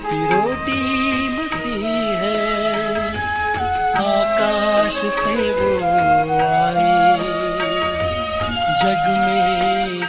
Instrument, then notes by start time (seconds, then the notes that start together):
flute
0.03 G#4
0.45 D#5
1.81 E5
3.13 G#5
3.57 F#5
4.04 E5
4.47 D#5
4.93 C#5
5.34 B4
5.80 F5
6.27 F#5
6.73 F5
7.16 D#5
8.53 F5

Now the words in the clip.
की रोटी मसीह है। आकाश से वो आए जग में